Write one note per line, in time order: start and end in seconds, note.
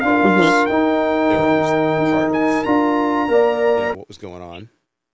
0.00 0.67 D4
0.00 0.69 F4
0.00 3.31 A#4
0.00 0.65 F5
0.65 1.34 D#4
0.65 2.65 D#4
0.65 2.29 G5
1.34 1.97 D#3
1.97 2.63 D#4
2.32 2.64 G#5
2.64 3.28 D4
2.64 3.28 F4
2.64 3.94 A#5
3.28 3.93 A#3
3.28 3.93 A#4
3.28 3.95 D5